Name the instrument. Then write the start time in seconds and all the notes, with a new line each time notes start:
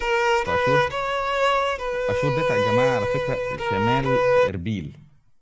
violin
0.00 A#4
0.45 B4
0.90 C#5
1.78 B4
3.57 A#4
4.04 B4